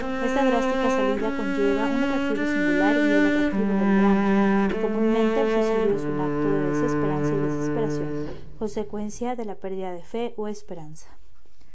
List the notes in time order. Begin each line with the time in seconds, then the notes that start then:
0.00 C4
1.20 C#4
2.35 D4
3.51 G3
4.72 A3
5.90 D3